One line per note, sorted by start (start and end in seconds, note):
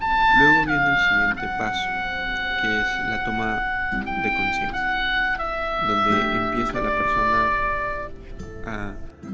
0.00 0.66 A5
0.66 1.34 F5
1.36 4.05 F#5
4.05 4.72 G5
4.72 5.38 F#5
5.38 6.73 E5
6.73 8.08 D5